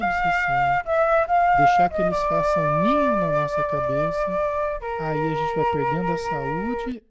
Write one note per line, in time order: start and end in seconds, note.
0.00 0.84 F5
0.85 1.27 E5
1.27 1.90 F5
1.90 2.10 D#5
2.10 4.80 D5
4.80 6.90 A#4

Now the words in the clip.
obsessão, deixar que eles façam ninho na nossa cabeça, aí a gente vai perdendo a saúde